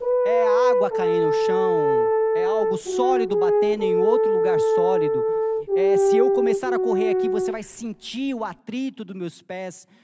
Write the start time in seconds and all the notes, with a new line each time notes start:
0.00 B4
0.90 A4
2.85 F#4
3.29 G#4
3.79 A4
5.68 G4
6.62 F#4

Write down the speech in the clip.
É água caindo no chão, é algo sólido batendo em outro lugar sólido. É, se eu começar a correr aqui, você vai sentir o atrito dos meus pés